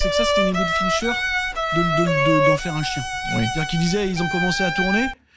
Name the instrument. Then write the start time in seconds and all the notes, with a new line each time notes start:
violin
0.00 D5
0.54 E5
1.01 F#5
1.55 E5
2.06 C#5
2.58 F#5
4.15 G5